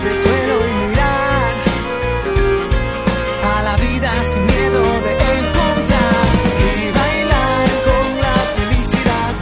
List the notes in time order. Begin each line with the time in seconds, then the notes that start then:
0.00 G4
0.44 A4
0.67 B4
0.91 C5
1.83 B4
2.23 G4
2.68 C5
4.06 B4
4.54 G4
4.98 C5
5.41 D5
5.86 C5
6.32 B4
6.80 D5
7.45 C5
8.13 D5